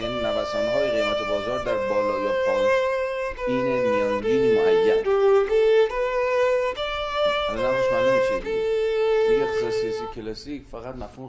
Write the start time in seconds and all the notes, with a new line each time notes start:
0.00 D5
1.65 C5
3.37 B4
4.22 A4
5.04 G4
5.49 A4
5.90 B4
6.76 D5
7.56 C5
8.44 A4